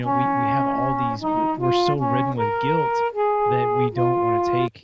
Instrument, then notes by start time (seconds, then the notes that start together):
saxophone
0.00 C#4
1.19 D#4
1.57 F4
1.95 C#4
2.36 A#4
3.12 G#4
3.91 F4